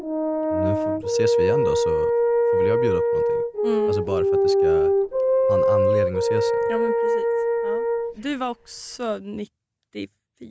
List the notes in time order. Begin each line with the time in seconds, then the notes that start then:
0.00 D#4
1.03 A#4
3.54 G#4
4.07 G4
5.11 C5
6.13 A#4